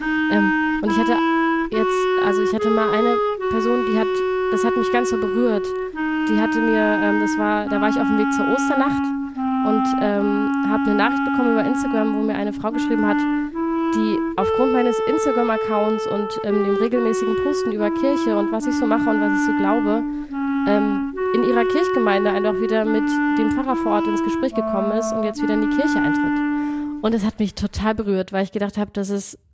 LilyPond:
\new Staff \with { instrumentName = "clarinet" } { \time 4/4 \tempo 4 = 71 dis'4 e'4 fis'4 gis'4 | fis'2. dis'4~ | dis'4 cis'2 c'4 | cis'2. d'4 |
e'4 a'2~ a'8 g'8 | fis'4 e'4 d'2 | cis'4 fis'2 d'4 | e'4 a4 d'2 | }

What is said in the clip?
Ähm, und ich hatte jetzt, also ich hatte mal eine Person, die hat, das hat mich ganz so berührt. Die hatte mir, ähm, das war, da war ich auf dem Weg zur Osternacht und ähm, habe eine Nachricht bekommen über Instagram, wo mir eine Frau geschrieben hat, die aufgrund meines Instagram-Accounts und ähm, dem regelmäßigen Posten über Kirche und was ich so mache und was ich so glaube, ähm, in ihrer Kirchgemeinde einfach wieder mit dem Pfarrer vor Ort ins Gespräch gekommen ist und jetzt wieder in die Kirche eintritt. Und es hat mich total berührt, weil ich gedacht habe, das ist,